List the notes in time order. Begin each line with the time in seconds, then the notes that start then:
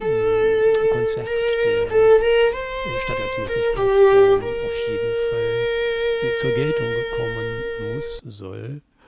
0.00 A4
1.25 A#4
1.90 A4
2.21 A#4
2.53 C5
3.47 A#4
3.76 G4
4.41 A#4